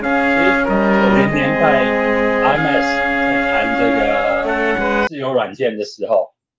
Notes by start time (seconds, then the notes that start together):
0.00 C#4 G#4 F5
0.64 G3 A#4 D#5
1.28 G#3 C4 G#4
2.56 C#4 F5
4.43 A3 A4 F#5
4.78 G#3 B4